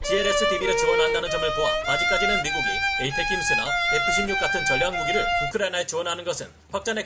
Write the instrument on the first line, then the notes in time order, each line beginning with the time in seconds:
violin
0.03 D5
0.60 A#4
1.25 D#5
1.83 F5
2.44 G5
3.10 G#5
3.65 F5
4.27 G5
4.92 F5